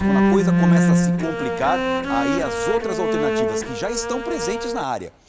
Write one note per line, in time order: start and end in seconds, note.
0.00 0.38 G3
0.38 1.18 F3
1.22 1.62 A#3
1.65 2.04 C4
2.04 2.41 C#4
2.41 2.81 A#3
2.81 3.61 A3
3.64 4.84 A#3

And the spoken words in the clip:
Quando a coisa começa a se complicar, aí as outras alternativas que já estão presentes na área.